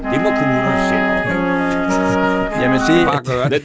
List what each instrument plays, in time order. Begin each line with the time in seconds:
0.00 bassoon G#3, clarinet C4, oboe G#4, flute D#5
0.63 bassoon F#3
1.24 bassoon F3, clarinet C#4, flute C#5
1.56 flute D#5
1.86 bassoon F#3, oboe A#4
2.49 bassoon G#3, clarinet C4, oboe G#4
2.79 oboe F#4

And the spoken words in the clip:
Det må kommunerne selv om, ikke? Jamen, det, bare gøre det.